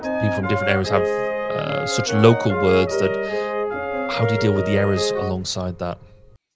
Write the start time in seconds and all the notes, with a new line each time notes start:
0.00 C4 D#4 D#5 G#5
0.41 C#4 F4 C#5 F5
0.65 F#4
0.82 G#3 G#4 C5 D#5
1.65 C#4 C#5 F5
1.87 C5
2.05 A#3 C#4 C#5 F#5
2.29 D#4
2.47 G#3 F4 F5
2.68 C#4
2.86 G3 A#4 D#5
3.28 G#3 G#4 C5
3.69 C#4 C#5 F5
3.92 C4
4.11 A#3 A#4
4.33 G#3
4.54 F#3 D#5
4.94 G#3 G#4 C5
5.14 F#4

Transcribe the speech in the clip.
people from different areas have uh, such local words that how do you deal with the errors alongside that